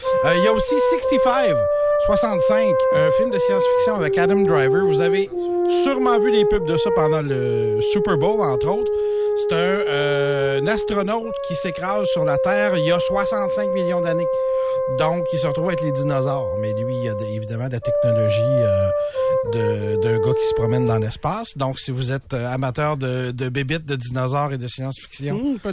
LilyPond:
\new Staff \with { instrumentName = "horn" } { \time 4/4 \tempo 4 = 91 c''4 b'8 c''8 d''4. c''8~ | c''4 b'4 g'2 | f'4 gis'4 ais'4 gis'4~ | gis'1~ |
gis'4 cis''4 c''2~ | c''1~ | c''2. d''4~ | d''4 c''8 ais'8 a'2 | }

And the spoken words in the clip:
Euh, il y a aussi 65, 65, un film de science-fiction avec Adam Driver. Vous avez sûrement vu des pubs de ça pendant le Super Bowl, entre autres. C'est un, euh, un astronaute qui s'écrase sur la Terre il y a 65 millions d'années. Donc, il se retrouve avec les dinosaures. Mais lui, il a de- évidemment de la technologie euh, de- d'un gars qui se promène dans l'espace. Donc, si vous êtes euh, amateur de, de bébites, de dinosaures et de science-fiction, pas